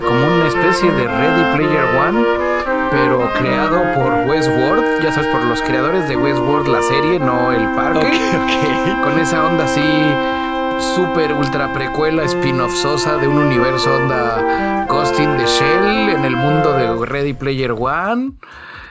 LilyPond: <<
  \new Staff \with { instrumentName = "flute" } { \time 4/4 \tempo 4 = 113 d''4 c''4 f''4 dis''4 | d''4 c''4 dis''4 f''4 | g''2. gis''8 ais''8~ | ais''4. g''2~ g''8~ |
g''1~ | g''2. a''4~ | a''2. g''4 | f''8 g''2~ g''16 f''4~ f''16 | }
  \new Staff \with { instrumentName = "oboe" } { \time 4/4 ais'4 a'8 ais'8 c''4 a'4 | ais'8 gis'8 g'4 c''8 ais'8 gis'8 ais'8~ | ais'1~ | ais'8 d''4 c''2~ c''8~ |
c''1~ | c''1~ | c''4 d''2 g'4 | c''4 d''4 c''2 | }
  \new Staff \with { instrumentName = "clarinet" } { \time 4/4 f'2 c'4 f'4~ | f'4 dis'8 d'8 c'16 d'16 dis'4 d'8 | dis'2.~ dis'8 f'8~ | f'4. e'2~ e'8~ |
e'1~ | e'2. f'4~ | f'2. e'4 | f'2 e'4 a'4 | }
  \new Staff \with { instrumentName = "bassoon" } { \time 4/4 ais4 f8 g8 a4 f4 | ais8 b8 c'8 ais8 gis8 g8 f8 ais8 | dis2~ dis8 dis'4 d'8~ | d'8 ais4 c'2~ c'8~ |
c'1~ | c'2. f4 | f'8 e'8 d'8 c'8 ais8 a8 ais8 g8 | a4 ais4 c'4 f4 | }
>>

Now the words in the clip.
como una especie de Ready Player One pero creado por Westworld, ya sabes, por los creadores de Westworld, la serie, no el parque. Con esa onda así super ultra precuela spin-off sosa de un universo onda Ghost in the Shell en el mundo de Ready Player One